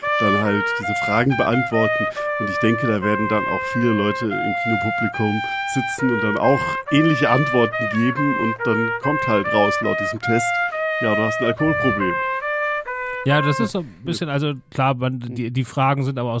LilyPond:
\new Staff \with { instrumentName = "trumpet" } { \time 4/4 \tempo 4 = 140 d''4 ais'4 f''4 g''8 f''8 | dis''4 d''2 c''4~ | c''2 f''2 | g''2 ais'4 c''4 |
d''2 dis''8 cis''8 c''4 | ais'4 c''4 d''4 dis''8. f''16~ | f''4 dis''2 d''4 | c''4 d''4 b'4 c''4 | }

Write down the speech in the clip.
dann halt diese Fragen beantworten und ich denke, da werden dann auch viele Leute im Kinopublikum sitzen und dann auch ähnliche Antworten geben und dann kommt halt raus laut diesem Test, ja, du hast ein Alkoholproblem. Ja, das ist so ein bisschen, also klar, man, die, die Fragen sind aber auch